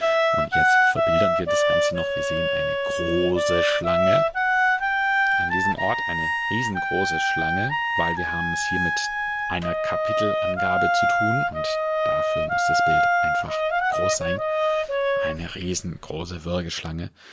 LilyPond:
\new Staff \with { instrumentName = "clarinet" } { \time 4/4 \tempo 4 = 125 e''4 fis''4 e''4 d''4 | cis''2. d''4 | e''4 fis''4 g''4. a''8 | ais''2 g''2 |
ais''4 gis''2. | dis''2 f''2 | dis''2 f''2 | dis''8 f''16 fis''16 dis''8 cis''8 dis''4 cis''4 | }